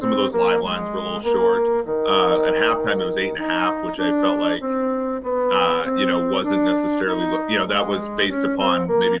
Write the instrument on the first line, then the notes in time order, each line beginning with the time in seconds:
bassoon
0.00 C4
0.31 A#3
0.64 G#3
1.22 A#3
1.85 D#3
3.38 D#4
3.97 D4
4.60 C4
5.23 B3
5.83 C4
6.42 D4
7.06 D#4
7.67 G#3
8.28 C#4
8.58 C4
8.87 A#3